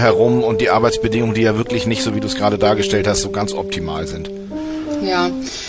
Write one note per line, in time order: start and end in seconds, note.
0.01 1.63 A3
1.65 1.93 B3
1.93 2.56 C4
2.56 4.50 G3
4.50 4.82 D#4
4.86 5.15 D4
5.15 5.47 C4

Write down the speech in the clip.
herum und die Arbeitsbedingungen, die ja wirklich nicht, so wie du es gerade dargestellt hast, so ganz optimal sind? Ja,